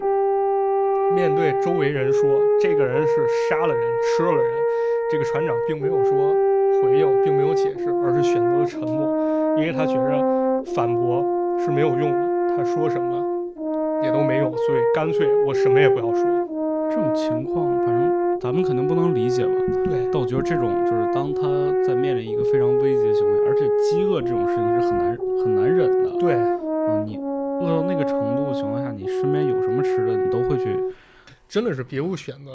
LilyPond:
\new Staff \with { instrumentName = "horn" } { \time 4/4 \tempo 4 = 62 g'2 gis'4 ais'4~ | ais'2 g'2 | f'4 dis'4 c'4 f'4~ | f'2 dis'4 ais'8 gis'8 |
g'8 f'8 dis'4 f'4 fis'4~ | fis'4 f'4 fis'4 gis'4~ | gis'4 f'4 fis'4 f'8 dis'8 | cis'2 fis'2 | }